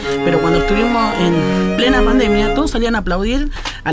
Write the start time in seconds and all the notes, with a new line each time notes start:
0.00 C#3 C#4 G#4 F5
0.48 C#4
0.68 C4
0.90 A#3 A#4
1.11 G#3
1.31 F#3 D#5
1.79 G#3 C4 G#4
2.21 C#3 G#3 F5